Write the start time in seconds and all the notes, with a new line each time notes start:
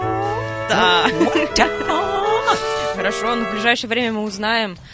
0.00 A2 E4 A4 C#5
0.73 A3
1.12 D5
1.49 G#3 B4 E5
2.22 A3 A4 C#5
2.58 F#4 D5
2.95 A#3 G4 C#5 E5